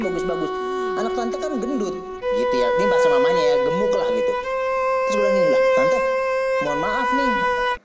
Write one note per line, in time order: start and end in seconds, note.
0.01 2.21 F#4
2.21 4.43 B4
4.43 6.66 C5
6.66 7.77 B4